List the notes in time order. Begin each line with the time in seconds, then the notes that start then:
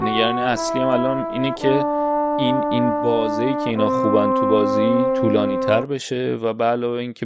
0.00 F#4
0.52 E4
1.59 D4
3.73 C4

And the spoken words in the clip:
نگرانی اصلی هم الان اینه که این این بازی که اینا خوبن تو بازی طولانی تر بشه و به علاوه اینکه